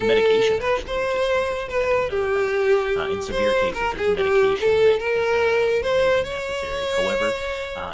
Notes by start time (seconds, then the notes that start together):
0.00 A4
0.59 B4
0.86 C5
1.68 B4
2.09 G4
3.30 C5
3.73 A#4
3.97 G#4
4.17 G4
4.60 A4
4.99 A#4
5.82 C5
6.24 C#5